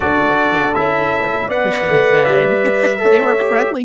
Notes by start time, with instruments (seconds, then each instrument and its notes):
0.00 tuba D4, trombone F#4, horn A4, trumpet D5
0.74 tuba C#4, trombone E4, trumpet E5
1.47 tuba B3, trombone B4, horn D5, trumpet F#5
1.88 tuba A3
2.24 tuba G3, trumpet E5
2.98 tuba A3, trombone A4, horn C#5
3.38 trombone G4